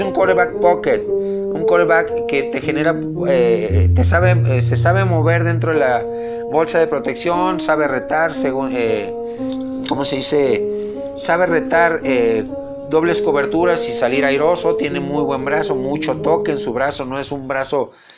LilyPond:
\new Staff \with { instrumentName = "tuba" } { \time 4/4 \tempo 4 = 115 c'8 ais8 gis4 g4 a4 | ais4 dis4 f4 f,4 | ais,2. ais4~ | ais2 dis'4 cis'4 |
c'4 ais4 c'4 cis'4 | gis4 cis'4 c'8 ais8 c'4 | cis'4 gis4 ais4 c'8 ais8 | a8 f8 ais8 gis8 g8 dis8 gis4 | }